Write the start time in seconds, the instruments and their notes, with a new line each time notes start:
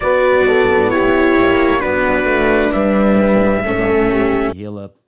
0.00 cello B3, viola F#4, horn B4, trumpet D5
0.47 horn A4
0.90 viola E4, horn G4, trumpet C#5
1.38 cello A#3
1.80 cello B3, viola D4, horn F#4, trumpet B4
2.24 cello A3
2.71 cello G3, horn B4, trumpet E5
3.63 cello A3, viola C#4, horn A4
4.11 horn G4